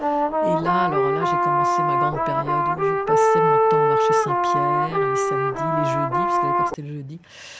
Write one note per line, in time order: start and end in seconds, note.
0.00 0.31 D4
0.31 0.62 D#4
0.65 0.91 F4
0.91 1.21 G4
1.21 2.12 F4
2.15 2.45 E4
2.46 2.77 F4
2.78 3.07 G4
3.07 4.27 A4
4.27 4.88 F4
4.92 5.53 G4
5.54 6.11 E4
6.11 6.72 F4